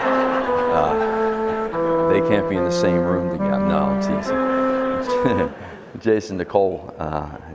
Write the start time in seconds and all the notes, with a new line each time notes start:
0.01 C4
0.44 B3
0.85 A3
1.71 E3
2.53 F3
3.37 G3
4.24 C4
5.05 B3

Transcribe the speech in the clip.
Uh, they can't be in the same room together. No, I'm teasing. Jason, Nicole uh,